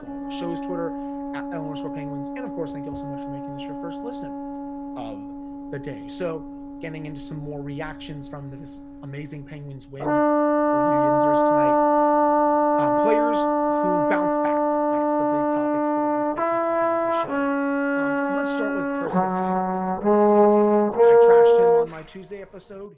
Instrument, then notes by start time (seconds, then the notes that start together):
trombone
0.00 C#4
10.00 D4
16.37 E4
17.27 C#4
19.13 F#3
20.01 G#3
20.95 A#3